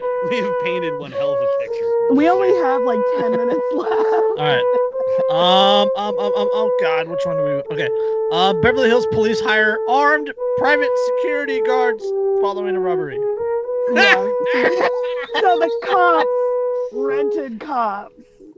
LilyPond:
\new Staff \with { instrumentName = "horn" } { \time 4/4 \tempo 4 = 110 b'2 cis''4 ais'4 | b'2. a'4 | b'4 c''2 b'4~ | b'4 cis''4 a'2~ |
a'2. b'4~ | b'4 a'4 g'4 fis'4 | gis'8 ais'8 b'2. | ais'4 b'2 gis'4 | }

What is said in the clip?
We have painted one hell of a picture. For We only shit. have like 10 minutes left. All right. Um, um, um, um, oh God, which one do we? Okay. Uh, Beverly Hills police hire armed private security guards following a robbery. Yeah. so the cops rented cops.